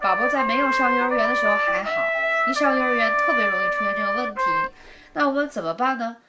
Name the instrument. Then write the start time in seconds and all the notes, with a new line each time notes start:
trumpet
0.00 D5
0.37 C5
1.10 D5
1.85 E5
2.54 D5
4.36 C5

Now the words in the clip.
宝宝在没有上幼儿园的时候还好。一上幼儿园特别容易出现这个问题，那我们怎么办呢？